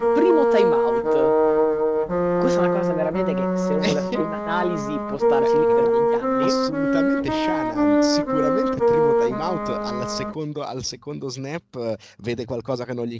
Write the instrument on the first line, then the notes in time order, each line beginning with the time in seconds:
bassoon
0.00 A#3
1.03 D#3
2.08 F3
3.13 F#3
4.12 G#3
5.19 A#3
6.20 C4
6.71 C#4
7.26 D#4
7.74 D4
8.25 C4
8.78 A#3
9.29 G#3